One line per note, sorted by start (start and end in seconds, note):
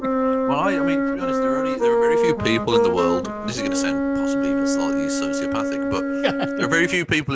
0.00 0.58 C4
0.58 1.17 C#4
1.19 1.78 C4
1.78 2.36 A#3
2.36 2.66 G#3
2.69 2.95 A#3
2.95 3.22 C4
3.22 3.52 G#3
3.56 6.97 C#4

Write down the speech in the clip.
Well, I, I mean, to be honest, there are only there are very few people in the world. This is going to sound possibly even slightly sociopathic, but there are very few people